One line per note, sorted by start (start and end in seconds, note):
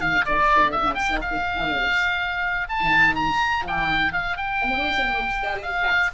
0.00 0.24 F5
0.25 0.71 D5
0.71 0.94 E5
0.94 1.18 G5
1.21 2.67 F5
2.68 3.15 A5
3.15 3.64 A#5
3.67 4.12 G5
4.12 4.37 F5
4.37 5.59 G5
5.62 6.11 F5